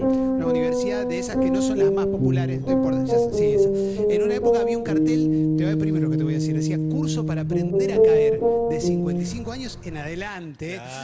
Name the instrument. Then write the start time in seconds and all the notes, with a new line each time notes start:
tuba
0.00 C4
0.43 B3
1.33 C4
1.76 G3
2.18 C3
2.66 C4
3.08 A#3
3.31 G#3
3.53 G3
3.96 G#3
4.42 A#3
4.85 D#3
7.50 F3
7.71 G3
7.94 A3
8.41 A#3
8.82 F3